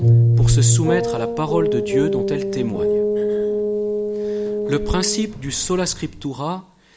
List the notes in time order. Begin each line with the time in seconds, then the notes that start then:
0.00 A#2
0.84 A#3
1.46 G#3
1.88 G3
2.73 G#3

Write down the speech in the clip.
pour se soumettre à la parole de Dieu dont elle témoigne. Le principe du sola scriptura